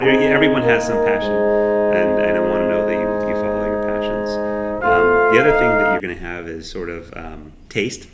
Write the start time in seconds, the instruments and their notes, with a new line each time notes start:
0.00 tuba C4, trombone D#4, horn G#4, trumpet G#5
0.61 tuba A#3, horn A#4
1.20 tuba G#3, horn C5
4.80 tuba A3, trombone F4, trumpet F5
5.44 trombone D#4